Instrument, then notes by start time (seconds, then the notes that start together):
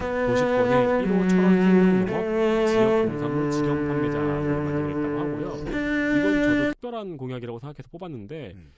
cello
0.00 B3
1.03 F#3
2.07 A3
3.08 D3
5.72 D4